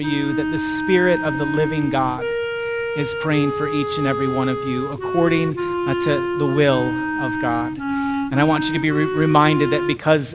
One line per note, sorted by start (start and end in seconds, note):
0.00 2.18 D#4
2.18 3.29 A#4
3.30 4.97 G#4
4.97 5.53 F#4
5.54 6.65 F4
6.65 7.76 D#4
7.76 8.30 C#4
8.30 8.85 D#4
8.86 9.41 F#4
9.41 9.96 F4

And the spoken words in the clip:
you, that the Spirit of the living God is praying for each and every one of you according uh, to the will of God. And I want you to be re- reminded that because